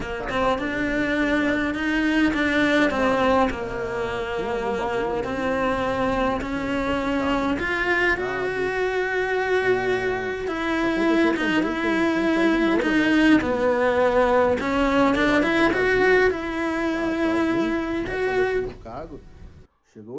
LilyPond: \new Staff \with { instrumentName = "cello" } { \time 4/4 \tempo 4 = 103 ais8 c'8 d'2 dis'4 | d'4 c'4 ais2~ | ais4 c'2 cis'4~ | cis'4 f'4 fis'2~ |
fis'2 e'4. dis'8 | e'2 dis'4 b4~ | b4 cis'4 d'8 e'8 fis'4 | e'2. fis'4 | }